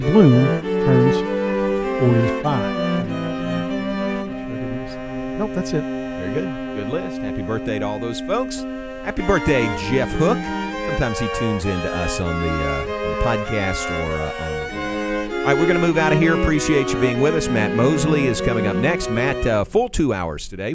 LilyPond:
<<
  \new Staff \with { instrumentName = "violin" } { \time 4/4 \tempo 4 = 98 d''4 a'4 b'4 c''4 | d''4 dis''4 d''4 dis''4~ | dis''1~ | dis''2. f''4 |
g''2. gis''4 | f''4 dis''4 f''4 fis''4~ | fis''4 f''4 dis''8 cis''8 dis''4~ | dis''4 cis''2 dis''4 | }
  \new Staff \with { instrumentName = "violin" } { \time 4/4 fis'8 g'8 a'4. g'4 fis'8 | g'1~ | g'1~ | g'2. ais'4~ |
ais'8 gis'8 ais'8 c''8 cis''4 dis''4 | cis''4 c''4 cis''2 | c''4 gis'4 ais'8 gis'8 fis'4 | gis'2 fis'2 | }
  \new Staff \with { instrumentName = "viola" } { \time 4/4 a4 d'2 c'4 | b4 c'4. b8 c'4~ | c'1~ | c'2. d'4 |
dis'2 ais'4 gis'4~ | gis'2. ais'4 | dis'4 f'4 fis'8 e'8 dis'8 cis'8 | b2 ais4 fis4 | }
  \new Staff \with { instrumentName = "cello" } { \time 4/4 d8 e8 fis4 g4 a4 | g8 f8 e8 f8 g4 c4~ | c1~ | c2 c'4 ais8 gis8 |
g8 f8 g8 gis8 ais4 c'4 | cis'4 gis4 cis'8 c'8 ais4 | gis4 cis'4 fis4 b8 ais8 | gis8 fis8 e4 fis4 b,4 | }
>>